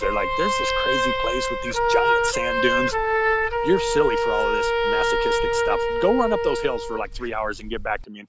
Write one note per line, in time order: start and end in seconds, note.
0.00 1.73 C5
1.73 2.32 A#4
2.33 2.91 C5
2.91 3.50 A4
3.51 7.04 A#4